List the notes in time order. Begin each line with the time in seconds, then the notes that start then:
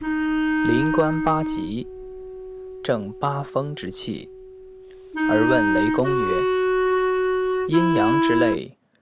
0.01 D#4
1.72 F#4
5.14 D#4
6.01 F#4
7.70 E4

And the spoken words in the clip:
临观八极，正八风之气，而问雷公曰：“阴阳之类，